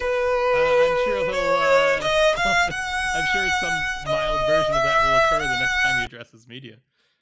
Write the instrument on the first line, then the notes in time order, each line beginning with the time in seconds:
violin
0.00 B4
1.32 C#5
2.01 D#5
2.36 F5
2.70 F#5
4.06 D#5
4.72 E5
5.39 F#5